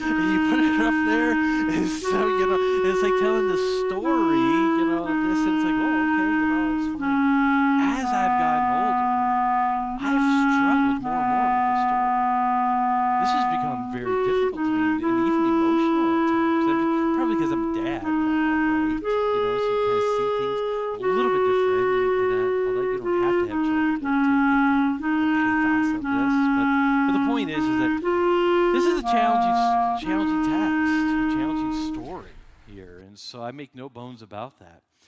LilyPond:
\new Staff \with { instrumentName = "clarinet" } { \time 4/4 \tempo 4 = 60 dis'2 fis'2 | e'4 dis'2 cis'4 | b2 cis'4 b4~ | b2 fis'8 dis'8 e'4~ |
e'2 dis'4 gis'4~ | gis'4 fis'2 f'8 dis'8 | cis'4 dis'4 cis'4. dis'8 | f'4 ais4 dis'2 | }